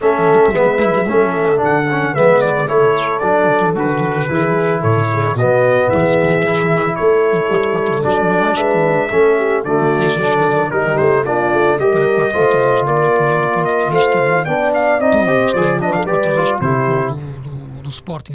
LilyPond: <<
  \new Staff \with { instrumentName = "trumpet" } { \time 4/4 \tempo 4 = 112 e''2. fis''4 | e''8 d''8 cis''4 d''4 b'4~ | b'4 cis''4 dis''4 e''4~ | e''4 cis''2 d''4 |
e''2 d''2 | ais'8 c''8 d''4 dis''2 | d''4. dis''8 f''4 g''8 f''8 | dis''4 d''8 dis''16 f''16 d''4 c''4 | }
  \new Staff \with { instrumentName = "horn" } { \time 4/4 a'4 b'4 a'2 | b'4 a'2. | gis'4 a'8 gis'8 fis'4 gis'4~ | gis'4 a'2. |
b'4 a'8 g'8 fis'4 a'4 | g'4 f'4 ais'4 c''4 | ais'2 c''4 d''4~ | d''8 c''4 b'16 a'16 b'4 g'4 | }
  \new Staff \with { instrumentName = "trombone" } { \time 4/4 cis'4 b8 e'8 cis'4 d'8 cis'8 | b4 e'4 d'4 fis'4 | e'2 b2 | e'2. d'4~ |
d'4 cis'4 a4 d'4 | dis'4 d'4 g'4 f'4~ | f'2. d'4 | dis'8 g'8 gis'8 d'8 g'8 f'8 e'4 | }
  \new Staff \with { instrumentName = "tuba" } { \time 4/4 a4 gis4 a4 d4 | gis4 a4 fis4 d4 | e4 a,4 b,4 e4~ | e4 a4 g4 fis4 |
gis4 a4 d4 fis4 | g8 a8 ais8 a8 g4 a4 | ais2 a4 b4 | c'4 f4 g4 c4 | }
>>